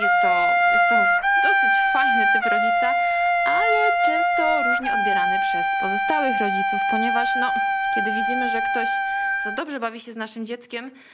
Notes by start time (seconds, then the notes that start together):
0.00 F5
1.22 G5
2.41 F5
4.82 G5